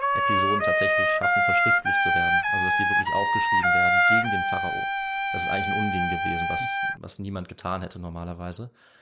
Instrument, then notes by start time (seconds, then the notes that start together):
trumpet
0.00 C#5
0.60 D#5
1.21 F5
1.84 G5
2.43 G#5
3.05 A#5
3.63 F5
4.24 G5